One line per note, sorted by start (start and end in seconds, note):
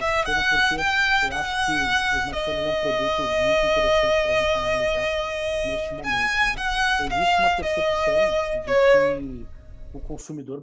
0.00 0.25 E5
0.25 0.78 F#5
0.78 1.30 G5
1.31 2.32 F#5
2.32 6.00 D#5
6.03 6.56 G#5
6.57 7.09 F#5
7.10 7.62 F5
7.62 8.67 D#5
8.67 9.19 C#5